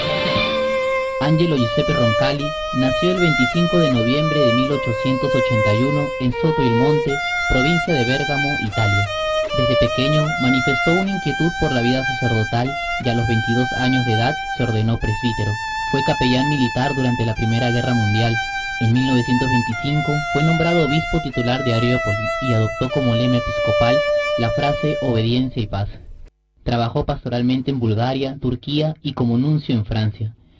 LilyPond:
\new Staff \with { instrumentName = "violin" } { \time 4/4 \tempo 4 = 76 c''2 d''4 dis''4 | f''8 dis''8 d''4 c''2 | ais'4 f''4 g''4 f''8 dis''8 | d''8 dis''8 f''4 g''2 |
f''8 g''2~ g''8 a''4~ | a''2 g''2 | a''4 f''2 e''4~ | e''4 d''2. | }